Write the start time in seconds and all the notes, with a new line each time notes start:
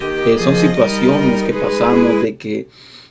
0.00 D#3 A#3 G4 D#5
0.36 F3 G#4
0.75 G3 D#4 A#4
1.50 G#3 G#4 B4
1.89 E4